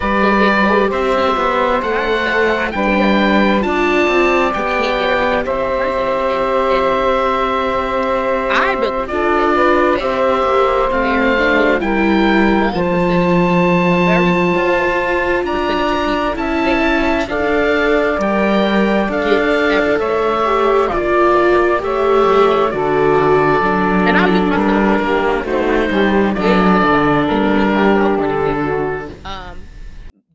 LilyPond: <<
  \new Staff \with { instrumentName = "oboe" } { \time 4/4 \tempo 4 = 66 d''4 e''4 fis''4 g''4 | a''4 g''4 e''2~ | e''2 d''4 e''4 | f''4 g''4 a''2~ |
a''4 ais''4 a''4 f''4 | g''4 f''4 e''4 d''4 | e''4 d''2 ais'4 | c''4 d''4 ais'4 a'4 | }
  \new Staff \with { instrumentName = "saxophone" } { \time 4/4 b'4 c''2 b'4 | d''2 c''2~ | c''2 a'8 b'8 c''4~ | c''4 ais'4 c''2~ |
c''4 d''4 e''4 d''4~ | d''2 cis''4 d''4 | cis''4 a'2~ a'8 g'8 | fis'8 g'8 a'4. g'4 fis'8 | }
  \new Staff \with { instrumentName = "viola" } { \time 4/4 g'2 a'4 d'4 | f'4 g'2.~ | g'2 f'4 g'4 | c'8 d'8 e'4 f'2~ |
f'2 e'4 a'4 | ais'4 a'4. g'8 f'4 | g'4 fis'4 d'2 | dis'4 d'2. | }
  \new Staff \with { instrumentName = "cello" } { \time 4/4 g4 c'8 b8 a4 g4 | d'8 c'8 b4 c'2~ | c'2 d'4 c'8 ais8 | a4 g4 f2 |
f'4 d'4 cis'4 d'4 | g4 d'4 a4 ais4 | a4 d4 fis4 g8 ais8 | a8 g8 fis8 d8 g4 d4 | }
>>